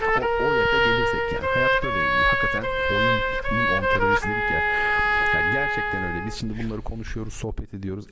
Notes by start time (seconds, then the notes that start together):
0.00 A4
0.21 A#4
1.41 C5
1.81 C#5
2.62 C5
3.43 C#5
3.81 C5
3.99 A#4
4.21 G#4